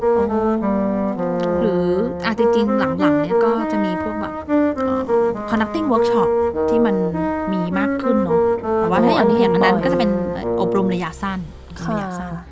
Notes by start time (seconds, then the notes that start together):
0.00 A#3
0.28 A3
0.61 G3
1.16 F3
2.36 A#3
2.66 C4
2.97 D4
3.28 A#3
3.56 D#4
4.47 D4
4.75 C4
5.07 A#3
5.33 G#3
5.93 A#3
6.52 D#3
7.12 D#4
7.70 C#4
8.01 C4
8.27 A#3
8.62 A3
8.90 F3
9.18 A#3
9.79 F3
10.40 A#2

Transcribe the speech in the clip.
โอ้หรืออาจจริงๆหลังๆ เนี่ยก็จะมีพวกแบบเอ่อ conducting workshop ที่มันมีมากขึ้นเนาะแต่ว่าถ้าอย่างอย่างอันนั้นก็จะเป็นอบรมระยะสั้นอบรมค่ะระยะสั้น